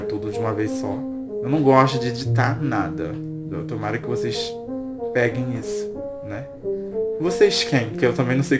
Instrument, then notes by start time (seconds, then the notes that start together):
tuba
0.00 G#3
0.33 A#3
0.65 C4
1.27 G#3
1.90 A#3
2.24 A#2
2.56 D#3
4.02 G#3
4.34 A#3
4.66 C4
4.98 A#3
5.30 C4
5.61 G#3
5.94 C#4
6.63 G3
6.92 A3
7.26 A#3
7.90 F3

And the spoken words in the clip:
tudo de uma vez só. Eu não gosto de editar nada. Eu tomara que vocês peguem isso, né? Vocês quem? Que eu também não sei